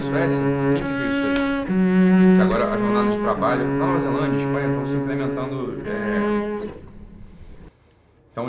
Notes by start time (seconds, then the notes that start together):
0.00 C#3
0.81 C#4
1.67 F#3
2.52 G#3
3.35 C#3
5.84 G#3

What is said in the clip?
Suécia? Quem que viu isso aí? Que agora a jornada de trabalho... Na Nova Zelândia, Espanha, estão se implementando... É, estão